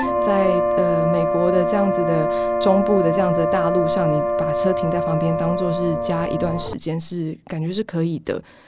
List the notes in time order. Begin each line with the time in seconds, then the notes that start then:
0.00 F4 D5
0.06 A#3 A#5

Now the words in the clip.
在呃美国的这样子的中部的这样子的大陆上，你把车停在旁边当做是家一段时间，是感觉是可以的。